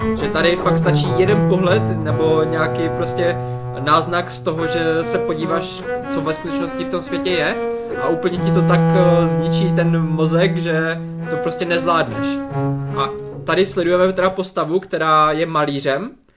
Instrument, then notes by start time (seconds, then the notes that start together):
double bass
0.00 A3
0.21 G#3
0.37 F#3
0.64 E3
0.83 D3
1.07 B2
1.26 E3
1.67 A2
2.09 B2
4.60 B3
5.01 A#3
5.41 F#3
5.83 B3
6.03 C#4
6.26 D#4
6.46 C#4
6.66 C4
7.06 C#4
7.30 B3
7.49 A#3
7.93 B3
8.36 E3
11.24 B3
11.65 C4
12.12 C#4
12.50 C#3
12.91 G#3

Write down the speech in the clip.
že tady fakt stačí jeden pohled nebo nějaký prostě náznak z toho, že se podíváš, co ve skutečnosti v tom světě je a úplně ti to tak eh, zničí ten mozek, že to prostě nezvládneš. A tady sledujeme teda postavu, která je malířem